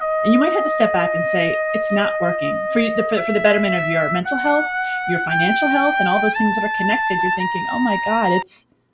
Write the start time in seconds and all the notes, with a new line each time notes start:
0.00 D#5
3.15 E5
4.24 F#5
5.29 G5
6.34 A5
7.38 A#5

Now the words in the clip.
and you might have to step back and say it's not working for you for, for the betterment of your mental health your financial health and all those things that are connected you're thinking oh my god it's